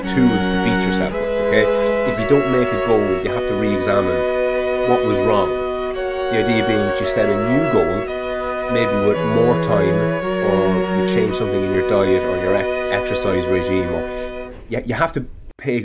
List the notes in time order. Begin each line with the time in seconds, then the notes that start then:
0.00 F#3 C#4 A#4 F#5
1.09 G#3 G#4 B4 E5
2.17 A#3 F#4 C#5
3.24 B3 B4 D#5
5.92 A#3 C#5 F#5
7.03 E5
8.06 B3 B4 D#5
9.13 E3 G#4 C#5
10.21 F#3 F#4 A#4
11.28 B3 B4 D#5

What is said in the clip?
tools to beat yourself with, okay? If you don't make a goal, you have to re-examine what was wrong. The idea being that you set a new goal, maybe with more time, or you change something in your diet or in your exercise regime, or you, you have to pay